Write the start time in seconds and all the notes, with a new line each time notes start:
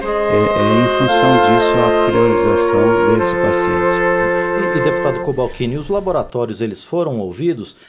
0.00 G#3 G#4 C5 D#5
0.54 F#4
1.07 A3 F4 F5
1.59 D#5
2.11 A#3 C#5
2.66 A#4
3.17 F3 A4 C5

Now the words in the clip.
é, é, em função disso a priorização desse paciente. Sim. E, e, deputado Cobalcini, os laboratórios eles foram ouvidos?